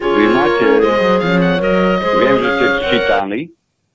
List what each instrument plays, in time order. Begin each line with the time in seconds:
0.00 cello C#4, clarinet F4, horn G#4, oboe C#5
0.20 cello C4
0.42 cello A#3, horn A#4
0.59 clarinet C#4
0.78 cello G#3, clarinet G#4, horn C5, oboe D#5
1.00 cello F#3
1.19 cello F3, horn C#5, oboe F5
1.41 oboe F#5
1.59 cello F#3, clarinet A#4, oboe D#5
2.01 cello G#3, clarinet G#4, horn C5
2.39 cello C#4, horn C#5, oboe F5
2.81 cello C4, clarinet A#4, oboe F#5
3.01 cello A#3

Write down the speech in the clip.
vy máte, mm, viem, že ste sčítaní,